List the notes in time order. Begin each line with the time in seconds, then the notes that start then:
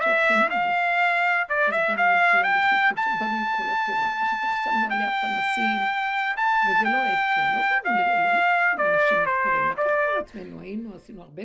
0.00 E5
0.50 F5
1.49 D5
1.71 E5
1.97 F5
2.43 G5
2.96 A5
4.89 G5
6.36 A5
6.84 G5
7.84 F5
8.77 D5
9.26 C5
9.77 D5